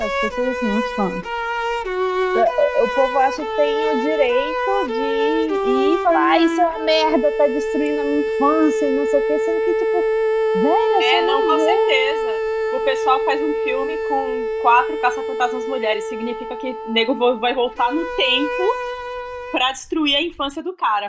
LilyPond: \new Staff \with { instrumentName = "violin" } { \time 4/4 \tempo 4 = 98 cis''8 b'4. ais'4 fis'4 | b'4. a'4. b'4 | a'4 g'4 e'4 a'4~ | a'1~ |
a'1~ | a'1~ | a'1~ | a'4 b'2. | }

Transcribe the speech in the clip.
as pessoas, assim, os fãs. eh, O povo acha que tem o direito de ir e falar, ah, isso é uma merda, tá destruindo a minha infância e não sei o quê, sendo que, tipo, velho, É, não, com vê. certeza. O pessoal faz um filme com quatro caça-fantasmas mulheres. Significa que o nego vai voltar no tempo pra destruir a infância do cara.